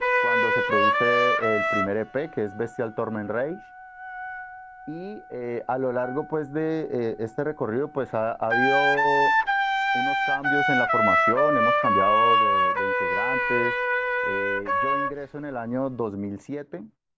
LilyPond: \new Staff \with { instrumentName = "trumpet" } { \time 4/4 \tempo 4 = 127 b'4. cis''8 d''4 e''4 | fis''1~ | fis''1~ | fis''1~ |
fis''2 g''4 a''4 | g''2 fis''4 e''4 | d''4 cis''2 b'4~ | b'2. cis''4 | }